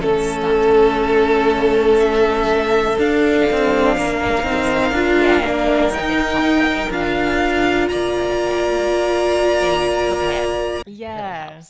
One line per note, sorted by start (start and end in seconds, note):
0.00 2.96 A3
0.00 2.95 C#4
0.00 1.98 A4
0.00 3.96 A4
1.99 2.98 E5
2.98 3.47 D4
2.98 4.43 D4
2.98 5.92 F5
3.52 3.96 C4
3.96 4.43 A#3
3.96 7.90 A#4
4.43 4.91 C4
4.43 4.93 D#4
4.91 5.41 D4
4.91 5.43 F4
5.44 5.89 A#3
5.44 5.91 D4
5.89 6.87 D#4
5.89 6.90 D#4
5.89 6.91 G5
6.90 7.88 D4
6.90 10.83 F4
6.90 7.88 F5
7.88 10.83 A#3
7.88 10.83 D5
7.88 10.83 A#5